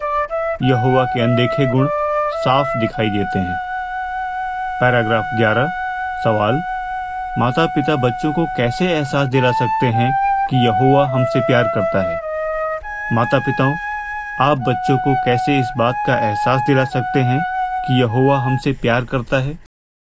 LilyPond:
\new Staff \with { instrumentName = "flute" } { \time 4/4 \tempo 4 = 103 d''8 e''8 fis''4 e''4 d''4 | e''4 fis''2.~ | fis''1~ | fis''1 |
a''4 g''4 fis''4 e''4~ | e''4 dis''4 gis''2~ | gis''4 fis''2 gis''4~ | gis''4 fis''2 gis''4 | }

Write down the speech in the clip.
यहोवा के अनदेखे गुण साफ़ दिखाई देते हैं। पैराग्राफ 11 सवाल माता पिता बच्चों को कैसे एहसास दिला सकते हैं कि यहोवा हमसे प्यार करता है? माता पिताओं आप बच्चों को कैसे इस बात का एहसास दिला सकते हैं कि यहोवा हमसे प्यार करता है?